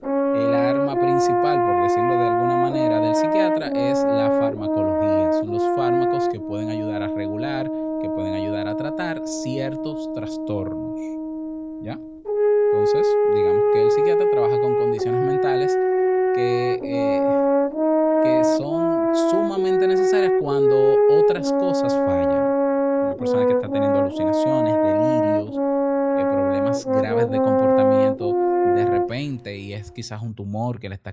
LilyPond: \new Staff \with { instrumentName = "horn" } { \time 4/4 \tempo 4 = 66 cis'4 f'2 dis'4 | cis'4 dis'4 f'4 dis'4~ | dis'1~ | dis'4. gis'2~ gis'8~ |
gis'8 fis'2 cis'4 dis'8~ | dis'8 e'4 fis'4 gis'4 cis'8~ | cis'4. b8 cis'8 dis'4. | cis'4. c'16 ais16 c'4 f'4 | }